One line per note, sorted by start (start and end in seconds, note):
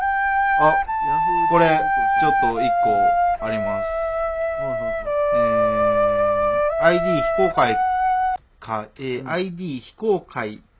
0.00 0.83 G5
0.86 1.69 A5
1.69 2.52 G5
2.54 3.37 F5
3.38 5.05 E5
5.05 6.69 D5
6.69 7.52 E5
7.53 8.36 F#5